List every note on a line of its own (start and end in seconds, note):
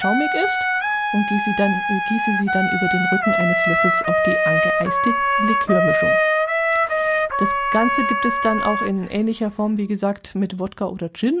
0.00 0.80 F#5
0.80 2.43 G#5
2.46 3.22 F#5
3.22 4.03 E5
4.03 4.84 D#5
4.85 5.66 C#5
5.67 6.47 D#5
6.47 6.87 E5
6.88 7.29 D#5
7.30 8.93 C#5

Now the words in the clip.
schaumig ist und gieße dann, gieße sie dann über den Rücken eines Löffels auf die angeeiste Likörmischung. Das Ganze gibt es dann auch in ähnlicher Form, wie gesagt, mit Wodka oder Gin